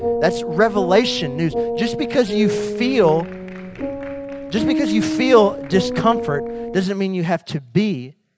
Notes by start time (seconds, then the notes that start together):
0.00 A#3
0.74 B3
1.52 A#3
2.26 G#3
3.01 F#3
3.79 C#4
4.56 D#4
5.32 C#4
5.72 B3
6.09 A#3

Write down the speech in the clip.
That's revelation news. Just because you feel just because you feel discomfort doesn't mean you have to be